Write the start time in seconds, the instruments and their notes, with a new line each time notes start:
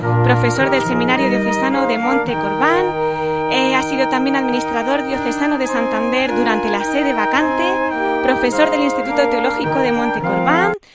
0.00 double bass A#2, saxophone D4 F4, trumpet A#4
0.57 double bass D#3, saxophone D#4 G4
0.84 double bass F3, saxophone G#4
1.13 double bass G3, saxophone A#4, trumpet D#5
1.69 double bass G#3, saxophone C5, trumpet F5
1.98 double bass A#3, saxophone D4 A#4
2.26 double bass D#3, saxophone D#4, trumpet G5
4.52 double bass D#4
5.11 double bass D4
5.63 double bass C4, saxophone C5, trumpet G#5
6.23 double bass D4, saxophone F4 A#4
6.78 double bass D#4, saxophone D#4, trumpet G5
7.36 double bass C4, saxophone C5, trumpet G#5
7.90 double bass A#3, saxophone G4, trumpet G5
8.49 double bass G#3, saxophone C5, trumpet F5
9.06 double bass A#3, saxophone D4 A#4
9.62 double bass D#3, saxophone D#4, trumpet G5
9.92 saxophone D4
10.19 double bass F3, saxophone C4, trumpet F5
10.51 saxophone A4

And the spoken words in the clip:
profesor del Seminario Diocesano de Monte Corbán, eh, ha sido también administrador diocesano de Santander durante la sede vacante, profesor del Instituto Teológico de Monte Corbán,